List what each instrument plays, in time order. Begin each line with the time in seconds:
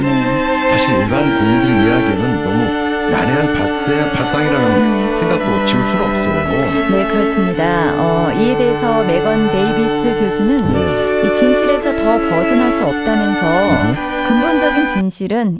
0.00 cello C4, viola D#4, violin C5 A5
1.08 cello C#4, viola E4, violin A#4 G5
1.66 violin A4
2.14 viola D4, cello D4, violin F#5
3.75 cello C#4
4.30 cello B3, violin B4
4.86 cello A3
5.39 cello G3, violin E5
6.43 cello A3, viola C#4, violin A4
7.53 cello D3, viola D4, violin F#5
10.72 cello D4, viola F#4, violin D5
11.82 cello C#4, viola E4, violin E5
12.86 viola D4, cello D4, violin F#5
13.94 cello B3, violin B4 G5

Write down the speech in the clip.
네. 사실 일반 국민들이 이해하기에는 너무 난해한 발상, 발상이라는 음. 생각도 지울 수는 없어요. 네, 그렇습니다. 어, 이에 대해서 메건 데이비스 교수는 네. 이 진실에서 더 벗어날 수 없다면서 근본적인 진실은